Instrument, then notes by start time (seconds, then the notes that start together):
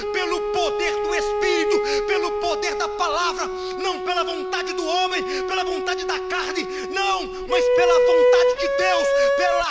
violin
0.00 G#4
3.19 F#4
7.49 B4
8.56 C#5